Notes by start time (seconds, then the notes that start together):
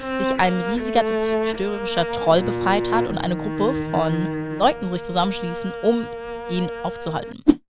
0.00 C4
0.39 A#3
0.78 A3
1.55 A#3
2.32 A#2
3.09 D#3
4.64 A#3